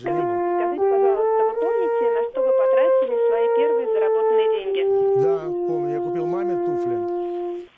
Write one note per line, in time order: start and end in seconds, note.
0.04 0.77 F4
0.77 1.15 G4
1.15 1.53 A4
1.53 2.30 A#4
2.34 3.08 C5
3.08 3.83 A#4
3.83 4.60 A4
4.63 5.40 G4
5.41 7.68 F4